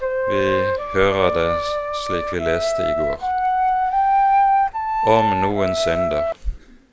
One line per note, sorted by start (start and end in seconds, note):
0.00 0.77 C5
0.77 2.35 D5
2.38 3.17 E5
3.18 3.90 F#5
3.90 4.69 G5
4.73 5.52 A5
5.54 6.32 E5